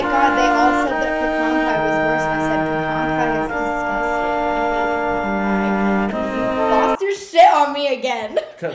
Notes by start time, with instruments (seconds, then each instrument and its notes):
0.00 cello D4, trombone F4, oboe A#4, clarinet F5
0.87 cello D#4, trombone D#4, clarinet G5
1.75 cello D#3
3.47 cello A#3, trombone D4, clarinet F5
5.22 cello G3
6.10 cello C4, trombone D#4, clarinet D#5
6.56 oboe A4